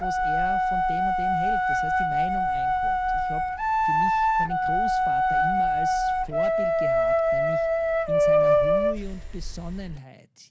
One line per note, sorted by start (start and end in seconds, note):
0.00 3.57 F#5
3.57 4.47 A5
4.47 6.26 F#5
6.31 8.06 E5
8.06 8.96 D5